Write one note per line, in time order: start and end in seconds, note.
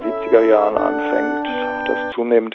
0.00 0.73 C#4
0.00 0.71 E4
0.00 1.44 A4
0.00 0.72 E5
0.73 2.12 D4
0.73 1.47 D4
0.73 1.43 F#5
1.43 2.12 B3
1.43 2.12 B4
1.43 2.12 G5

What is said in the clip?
70er Jahren anfängt, das zunehmend